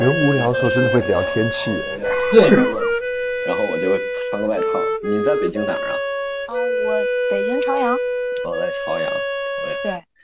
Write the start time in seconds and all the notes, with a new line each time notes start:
0.00 C#5
0.51 C5
1.00 C#5
2.01 B4
2.77 A#4
3.00 B4
4.53 A4
5.00 G#4
5.53 C#5
6.51 B4
8.50 C#5